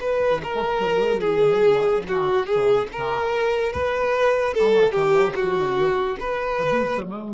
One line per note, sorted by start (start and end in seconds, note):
0.00 0.41 B4
0.43 1.20 A#4
1.20 2.02 G#4
2.08 2.46 F#4
2.46 2.87 G#4
2.92 3.72 A#4
3.72 4.54 B4
4.54 4.92 A4
4.92 5.33 G4
5.35 6.17 F#4
6.19 7.02 B4